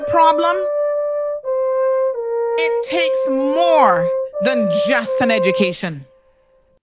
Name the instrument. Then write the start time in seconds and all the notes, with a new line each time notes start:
horn
0.00 D5
1.43 C5
2.14 A#4
2.87 C5
4.33 D5
5.04 C5